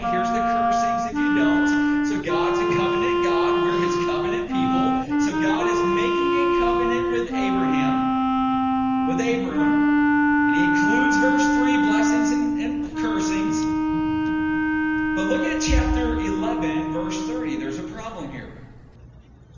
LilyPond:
\new Staff \with { instrumentName = "clarinet" } { \time 4/4 \tempo 4 = 107 ais2 d'2 | f'1 | c'4 d'8 dis'8 f'2~ | f'4 c'2.~ |
c'4 d'2.~ | d'2. dis'4~ | dis'1~ | dis'1 | }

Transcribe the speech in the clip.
Here's the cursings if you don't. So God's a covenant God. We're his covenant people. So God is making a covenant with Abraham, with Abram, And he includes verse 3, blessings and, and cursings. But look at chapter 11, verse 30. There's a problem here.